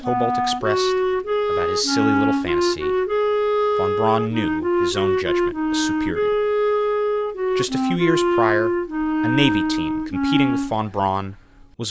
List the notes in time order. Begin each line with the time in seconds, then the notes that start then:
0.00 B3
0.60 F#4
1.23 G#4
1.83 C#4
2.44 F4
2.77 F#4
3.06 G#4
4.30 D#4
4.61 F4
4.91 F#4
5.23 F4
5.51 D#4
6.12 G#4
7.34 F#4
7.67 C4
7.96 F4
8.87 D#4
10.08 C#4